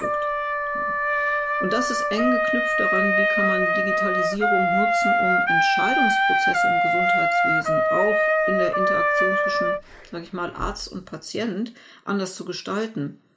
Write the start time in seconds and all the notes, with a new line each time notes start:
0.00 D5
2.16 D#5
4.40 F5
5.46 G5
6.54 F5
7.64 D#5
8.72 D5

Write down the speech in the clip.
rückt. Und das ist eng geknüpft daran, wie kann man Digitalisierung nutzen, um Entscheidungsprozesse im Gesundheitswesen auch in der Interaktion zwischen, sage ich mal, Arzt und Patient anders zu gestalten.